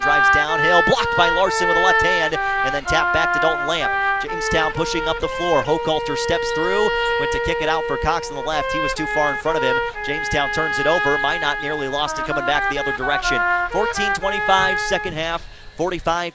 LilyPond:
\new Staff \with { instrumentName = "oboe" } { \time 4/4 \tempo 4 = 127 g'4 a'4 ais'4 a'4~ | a'4 g'4 f'2 | g'4 a'4 ais'4 c''4 | ais'1~ |
ais'2 c''4 gis'4 | ais'4 gis'2.~ | gis'4. dis'8 f'8 g'8 gis'8 fis'8 | f'4 ais'8 g'8 gis'2 | }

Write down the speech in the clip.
drives downhill, blocked by Larson with a left hand, and then tap back to Dalton Lamp. Jamestown pushing up the floor. Hochhalter steps through, went to kick it out for Cox on the left. He was too far in front of him. Jamestown turns it over. Minot nearly lost it coming back the other direction. 14 25, second half. 45